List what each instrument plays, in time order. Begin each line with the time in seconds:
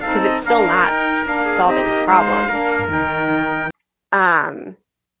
0.00 cello C4, saxophone D#4, trumpet A4 F5
0.22 trumpet D#5
0.43 cello A#3, saxophone D4, trumpet A#4 F5
0.84 saxophone D#4, cello D#4, trumpet G5
1.24 cello A#3, saxophone D4, trumpet F5
1.45 trumpet G#4
1.64 cello C4, saxophone D#4, trumpet G4 D#5
1.88 cello A#3
2.07 cello G#3, trumpet C5 F5
2.48 cello A#3, saxophone D4, trumpet A#4
2.88 cello D#3, saxophone D#4, trumpet G5